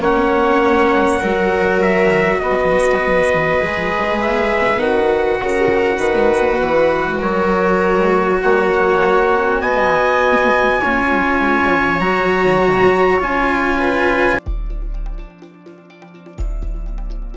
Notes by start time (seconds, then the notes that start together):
0.00 A#3 C#4 C#5 F#5
1.19 F#3 F#4 A#4
1.82 E5
2.39 B3 B4 D#5
3.60 G#3 G#4
4.20 E5
4.77 D#3 F#4 F#5
5.41 C#3 A#4
5.97 D#3 B4
6.61 E3
7.17 F#3 A#4 C#5
8.41 A#3 C#5 F#5
9.61 B3 D#5 G#5
10.80 C#4 F4 C#5
11.99 F#3 F#4 A#5
13.19 C#4 F4 G#5
13.77 B4